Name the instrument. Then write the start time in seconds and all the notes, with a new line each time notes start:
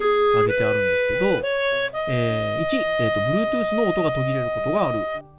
clarinet
0.00 G#4
0.48 B4
1.43 C#5
1.92 D#5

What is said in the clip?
挙げてあるんですけど、えー1、えーと、Bluetooth の音が途切れることがある。